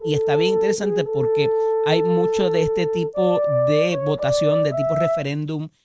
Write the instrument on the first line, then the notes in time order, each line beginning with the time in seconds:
horn
0.00 A4
0.79 G#4
1.04 A4
3.14 D5
3.91 C#5
4.18 D5
4.71 E5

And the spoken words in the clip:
Y está bien interesante porque hay mucho de este tipo de votación, de tipo referéndum